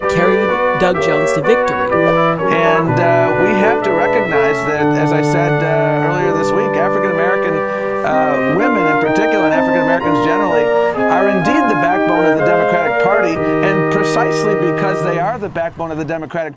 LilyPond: <<
  \new Staff \with { instrumentName = "trumpet" } { \time 4/4 \tempo 4 = 126 d''2 e''4 d''8 cis''8 | d''4 cis''4 b'2 | e''2 fis''2~ | fis''4 d''2.~ |
d''4 dis''4 f''4 g''4 | a''4 ais''2 gis''4~ | gis''4 g''4 f''2 | dis''1 | }
  \new Staff \with { instrumentName = "horn" } { \time 4/4 b'2 cis''4 b'4~ | b'4 ais'4 fis'2 | b'4 a'2.~ | a'4 b'2.~ |
b'4 c''4 ais'2 | c''4 ais'4 d''4 dis''4 | f''4 dis''2 d''4 | ais'1 | }
  \new Staff \with { instrumentName = "trombone" } { \time 4/4 g'4 fis'4 g'4 fis'4 | g'8 e'8 cis'8 d'16 e'16 d'2~ | d'4 cis'4 d'2~ | d'2. g'4~ |
g'2 f'4 dis'4~ | dis'4 f'4 ais'4 gis'8 g'8 | f'4 g'8 ais'8 c''4 ais'8 gis'8 | g'1 | }
  \new Staff \with { instrumentName = "tuba" } { \time 4/4 g8 a8 b4 ais4 b4 | e4 fis4 b,4 b8 a8 | gis4 a4 d2~ | d4 g2.~ |
g4 c'4 d'4 dis'4 | c'4 d'4 ais4 c'4 | d'4 dis'4 gis4 ais4 | dis1 | }
>>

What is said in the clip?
carried Doug Jones to victory. And uh, we have to recognize that, as I said uh, earlier this week, African American uh, women in particular, and African Americans generally, are indeed the backbone of the Democratic Party. And precisely because they are the backbone of the Democratic